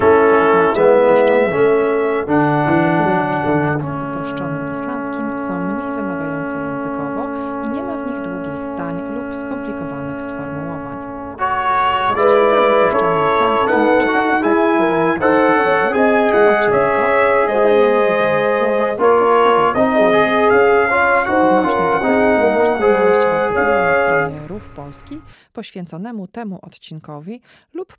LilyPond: <<
  \new Staff \with { instrumentName = "trumpet" } { \time 4/4 \tempo 4 = 79 a'4 e''2 fis''4~ | fis''4 e''2.~ | e''1~ | e''2. cis''4 |
d''4 cis''4 fis''4 gis''4 | fis''4 gis''8 fis''8 e''4 dis''4~ | dis''4 cis''4 dis''4 f''4 | fis''2. f''4 | }
  \new Staff \with { instrumentName = "horn" } { \time 4/4 e'2 a'2~ | a'1~ | a'1~ | a'1 |
b'4 a'2 gis'8 ais'8 | c''8 cis''8 dis''4 cis''4 c''4~ | c''4 ais'4 dis''16 gis'4~ gis'16 cis''8 | c''8 ais'8 gis'8 ais'8 c''4 cis''4 | }
  \new Staff \with { instrumentName = "trombone" } { \time 4/4 cis'4 b4 cis'4 d'4~ | d'4 cis'2.~ | cis'1~ | cis'2. fis'4 |
e'2 b8 fis'8 e'4 | a'4 gis'2.~ | gis'4 f'4 dis'8 gis'4 f'8 | fis'8 f'8 dis'4 gis'2 | }
  \new Staff \with { instrumentName = "tuba" } { \time 4/4 a4 gis4 a4 d8 e8 | fis8 d8 a2.~ | a1~ | a1 |
gis4 cis'4 dis'4 e'4 | dis'8 cis'8 c'8 gis8 cis'4 gis4~ | gis4 ais4 c'4 cis'4 | dis'8 cis'8 c'8 ais8 gis4 cis'4 | }
>>